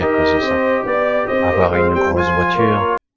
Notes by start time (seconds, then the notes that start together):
0.00 D#4 G4 A#4 D#5
0.41 C4 C5
0.85 B3 D5
1.27 C4 C5 D#5
1.51 A#3
1.69 G#3 C4 F5
1.93 G3 G5
2.13 F3 F4 G#5
2.55 A#3 A#4 C#5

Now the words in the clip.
à cause de ça. Avoir une grosse voiture,